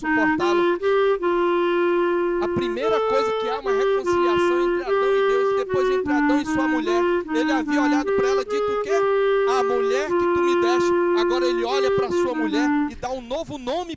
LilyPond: \new Staff \with { instrumentName = "clarinet" } { \time 4/4 \tempo 4 = 149 dis'4 f'4 g'4 f'4~ | f'2. a'4~ | a'4 g'4 f'2 | g'2 fis'4 d'4 |
dis'4 f'4 dis'4 d'4 | g'4 gis'4 g'2~ | g'4 f'2.~ | f'4 g'4 f'8 dis'8 d'4 | }